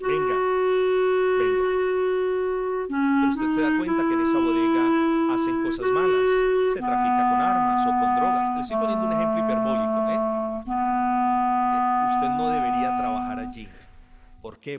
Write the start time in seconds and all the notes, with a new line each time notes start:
0.00 F#4
2.89 C#4
3.35 D#4
3.84 E4
5.79 F#4
6.78 B3
8.68 A3
10.65 B3